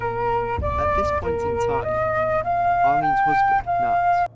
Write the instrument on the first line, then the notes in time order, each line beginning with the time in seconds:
flute
0.00 A#4
0.61 D5
1.23 A#4
1.82 D#5
2.43 F5
3.01 G5
3.66 F5